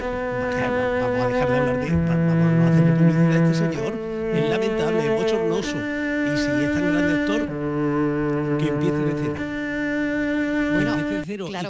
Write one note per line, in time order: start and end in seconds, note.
0.00 1.87 B3
1.87 3.75 E3
3.75 5.62 A3
5.63 7.48 D4
7.48 9.35 D3
9.37 11.24 D4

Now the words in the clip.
sí. Va- Vamos a dejar de hablar de, va- vamos a no hacerle publicidad a este señor. Es Mm. lamentable, es bochornoso. Y si es tan grande actor, que empiece de cero. Bueno, que empiece de cero claro.